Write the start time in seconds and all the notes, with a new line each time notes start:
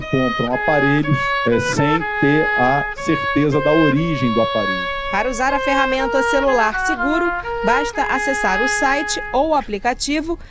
0.00 D#5
0.51 G#4
1.03 C#5
1.51 B4
1.76 A4
1.99 G#4
2.96 C#5
3.51 C5
3.95 C#5
5.48 C5
5.98 A#4
6.46 G#4
6.71 F#4
6.96 F4
7.43 A#4
7.93 G#4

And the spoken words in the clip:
compram aparelhos é, sem ter a certeza da origem do aparelho. Para usar a ferramenta celular seguro, basta acessar o site ou o aplicativo